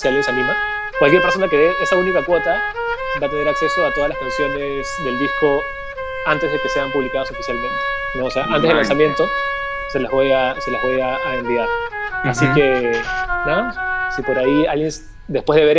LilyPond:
\new Staff \with { instrumentName = "oboe" } { \time 4/4 \tempo 4 = 131 gis'2 c''4 cis''4~ | cis''4 gis'4 ais'8 c''8 cis''4~ | cis''4 c''4 cis''2~ | cis''4 c''2. |
cis''2 dis''4 cis''4~ | cis''2 c''4 cis''4 | c''4 ais'4 gis'8 fis'8 f'8 g'8 | gis'8 fis'8 f'4 fis'4 gis'8 b'8 | }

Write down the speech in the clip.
si alguien se anima, cualquier persona que dé esa única cuota va a tener acceso a todas las canciones del disco antes de que sean publicadas oficialmente. ¿No? O sea, antes del lanzamiento se las voy a, se las voy a, enviar. Así que, nada, si por ahí alguien después de ver